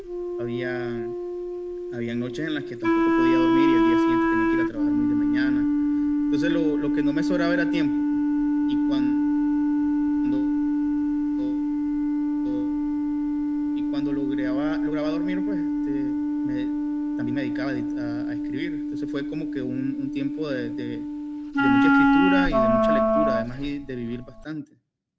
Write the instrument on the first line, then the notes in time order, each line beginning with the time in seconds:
clarinet
0.00 F4
2.81 E4
4.70 D4
21.55 C#4
22.50 A3